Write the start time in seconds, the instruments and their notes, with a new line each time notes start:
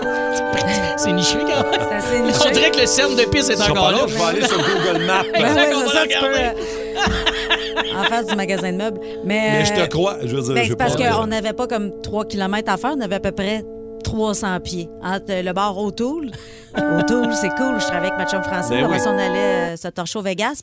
0.00 tuba B3, trombone D4, horn B4, trumpet G5
0.52 tuba C#4
0.99 tuba D4, horn A4, trumpet F#5
1.51 tuba C#4
2.00 tuba B3, horn B4
2.48 tuba A3
2.96 tuba G3, trumpet E5
3.93 tuba A3, trombone C#4, horn A4
16.74 tuba D4, trombone D4, trumpet F#5
17.72 tuba C#4
18.71 tuba B3, horn B4, trumpet G#5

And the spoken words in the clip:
C'est niché quand même. C'est assez niché. On dirait que le cerne de pisse est encore pas là. je vais aller sur Google Maps. Ben ça, tu peux. Euh, en face du magasin de meubles. Mais, Mais je te euh, crois. Je veux dire, ben, parce qu'on n'avait pas comme 3 km à faire, on avait à peu près 300 pieds. Entre le bar O'Toole. O'Toole, c'est cool. Je travaillais avec ma chum Francine. Ben après oui. ça, on allait euh, se torcher au Vegas.